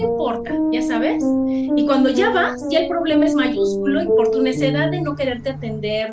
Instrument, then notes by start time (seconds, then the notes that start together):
tuba
0.00 A#3
0.49 D#4
1.20 C4
1.68 D4
2.13 B3
2.61 C#4
3.10 D4
3.54 G3
4.06 A3
4.54 D3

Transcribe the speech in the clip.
importa, ya sabes. Y cuando ya vas, ya el problema es mayúsculo y por tu necesidad de no quererte atender,